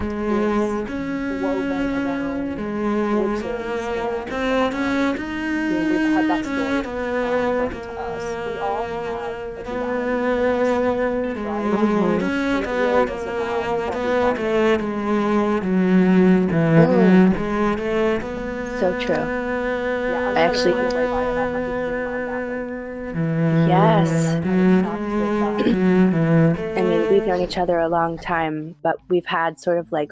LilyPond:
\new Staff \with { instrumentName = "cello" } { \time 4/4 \tempo 4 = 70 gis4 cis'2 gis4 | ais4 c'8 cis'8 dis'4. cis'8 | b4 ais2~ ais16 b8.~ | b4~ b16 gis4 cis'8 b8 ais8.~ |
ais16 b8 a8 gis4 fis4 e8 fis16~ | fis16 gis8 a8 b2~ b8.~ | b2. e4~ | e8 fis8 gis4 fis8 e8 a4 | }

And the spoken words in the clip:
is woven around witches, and um, I mean, we've had that story um, burned to us. We all have a duality within us, right? Mm-hmm. And it really is about what we garden. Mm. So true. Yeah, I'm I actually- blown away by it. I'll have to dream on that one. Yes. I'm kind of shocked with that. I mean, we've known each other a long time, but we've had sort of like